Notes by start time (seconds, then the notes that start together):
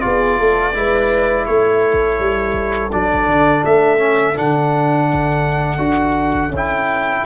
0.00 B3 F4 G#4 D5
0.39 A3 A4
0.73 G#3 E4 B4
1.45 A3 A4 C#5
2.19 G3
2.92 F#3 D4 D5
3.27 D3
3.64 A3 E5
3.98 C#4
4.34 D3 D4 F#5
5.78 D4 F#4
6.48 C#4
6.56 E4 G5